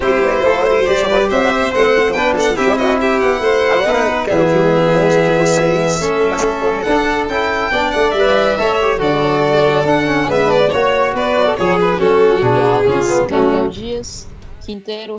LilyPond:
<<
  \new Staff \with { instrumentName = "violin" } { \time 4/4 \tempo 4 = 140 c''2 d''4 e''4 | fis''4 g''8 fis''8 e''8 dis''8 e''8 fis''8~ | fis''2 e''2~ | e''1 |
fis''4 g''4. fis''8 e''4~ | e''4 d''2 fis''4 | e''8 d''8 cis''4 d''4 cis''8 b'8 | a'4 gis'2 fis'4 | }
  \new Staff \with { instrumentName = "violin" } { \time 4/4 g'4 a'8 c''4 b'8 c''4~ | c''4 b'8 a'8 g'8 fis'8 g'4 | c''4 b'4 gis'2~ | gis'2 a'2~ |
a'2 d''2 | cis''4 a'2. | b'4 cis''4 b'8. a'16 gis'4 | fis'2 f'4 cis'4 | }
  \new Staff \with { instrumentName = "trombone" } { \time 4/4 e'2 g'2 | c'4 d'4 e'2~ | e'4 dis'4 b2~ | b2 cis'2 |
d'4 e'4 d'4 b'4 | a'8 g'8 fis'2 d'8 cis'8 | b4 fis'2 gis'4 | cis'4 d'4 cis'8 b8 a4 | }
  \new Staff \with { instrumentName = "tuba" } { \time 4/4 c'8 b8 a4 g4 c'4 | a4 b4 c'4. b8 | a4 b4 e2~ | e2 a2 |
d'4 cis'4 b8 a8 g4 | a4 d2 d'4 | gis4 ais4 b4 f4 | fis4 b,4 cis4 fis4 | }
>>